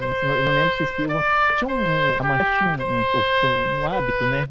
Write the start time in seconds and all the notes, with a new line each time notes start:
0.00 C5
1.08 D5
1.68 C5
2.22 G4
2.78 C5
3.91 B4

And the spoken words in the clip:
Eu não lembro se Spielberg. Tinha um. A manchete tinha um, um, um hábito, né?